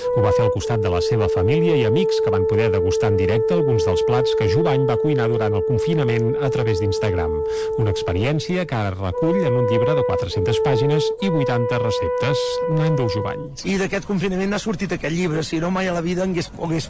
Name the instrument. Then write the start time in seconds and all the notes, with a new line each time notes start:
horn
0.00 B4
0.60 A4
9.11 B4
10.30 A4
11.18 B4